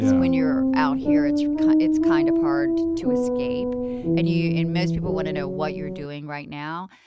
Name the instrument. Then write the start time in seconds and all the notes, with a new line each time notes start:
tuba
0.00 C4
1.04 D4
1.54 D#4
2.00 E4
3.04 B3
4.03 E3
5.05 F#3